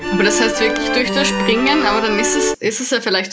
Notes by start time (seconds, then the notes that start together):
0.00 D4 F4 D5 A5
0.53 B3 D4 G5
0.75 A3 C5
1.03 G3 G4 D5 A#5
1.28 B4
1.53 C4 E5 A5
2.04 D4 F#4 D5
2.32 A4